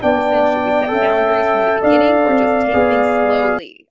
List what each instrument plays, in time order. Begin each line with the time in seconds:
0.00 tuba B3, trombone D4, horn D5, trumpet G5
0.87 tuba C#4, trombone A4
0.93 horn E5
1.81 tuba D4, horn D5, trumpet F5
2.27 tuba C4
2.73 tuba B3, trombone G#4